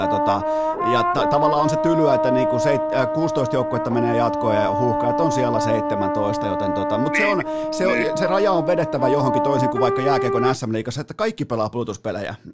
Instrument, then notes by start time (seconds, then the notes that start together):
trombone
0.00 D4
0.38 D#4
0.78 F4
1.19 D4
1.56 D#4
3.94 D4
7.42 D#4
8.97 D4
9.75 G4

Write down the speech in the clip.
Ja, tota, ja ta, tavallaan on se tylyä, että niin kuin se, 16 joukkuetta menee jatkoon ja huhkajat on siellä 17, joten tota, mutta niin. se, on, se, on, niin. se raja on vedettävä johonkin toisin kuin vaikka jääkeekon SM-liigassa, että kaikki pelaa Bluetooth-pelejä.